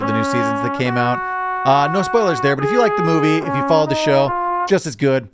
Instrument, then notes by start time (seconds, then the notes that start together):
trombone
0.00 C#4
0.86 F#4
2.58 G#4
3.42 C#4
3.85 D#4
4.27 F4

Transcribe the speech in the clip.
of the new seasons that came out. Uh, no spoilers there, but if you like the movie, if you followed the show, just as good.